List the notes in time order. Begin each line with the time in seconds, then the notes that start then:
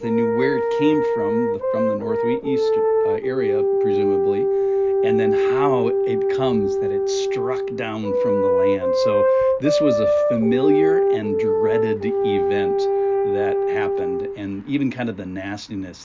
0.00 A#4
1.60 C5
2.01 A#4
2.43 A4
3.21 G4
8.03 B4
8.79 C5
9.63 D5
10.41 G4
11.21 A4
11.99 G4